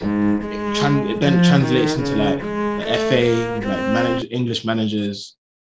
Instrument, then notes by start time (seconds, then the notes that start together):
cello
0.02 G#2
0.41 G#3
1.24 F3
1.60 D#3
1.99 C#3
2.42 G#3
2.83 A3
3.21 A#3
3.64 C4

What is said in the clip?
it, tran- it then translates into like the FA with like manage English managers